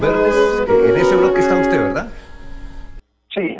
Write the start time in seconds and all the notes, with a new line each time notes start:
0.00 G#3 D#4 G#4 B4
0.30 C#4
0.51 B3
0.66 A#3 C#4 F#4 A#4
0.97 B3
1.31 C#4 G#4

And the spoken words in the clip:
verdes. en ese bloque está usted, ¿verdad? Sí,